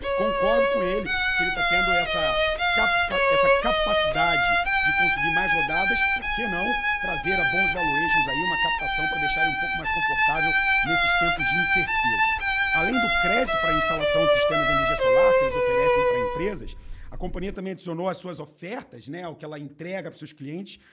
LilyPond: \new Staff \with { instrumentName = "violin" } { \time 4/4 \tempo 4 = 116 cis''2 fis''4 f''4 | dis''4 f''4 cis''4 dis''4 | f''4 g''4 gis''4 g''4 | gis''2 g''4 a''4 |
ais''4 g''2 a''4 | g''4 f''4 g''4 a''4 | g''4 f''4 e''4 d''4 | e''4 c''4 b'2 | }